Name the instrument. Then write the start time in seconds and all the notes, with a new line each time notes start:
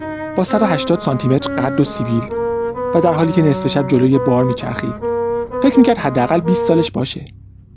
bassoon
0.00 D#4
0.47 C4
0.91 G#3
1.38 C#4
1.84 G#3
2.28 A#3
2.73 B3
3.19 F#3
4.10 B3
4.58 G#3
4.99 A#3
5.50 B3
5.71 A#3
5.98 G#3
6.43 A#3